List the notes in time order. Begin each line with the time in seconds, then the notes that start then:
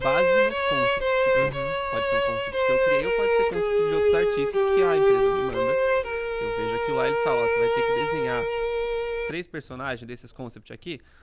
0.00 C5
0.50 C#5
1.00 C5
1.52 C#5
2.52 C5
3.01 A#4
3.53 G#4
4.52 G4
5.53 C5
6.03 A#4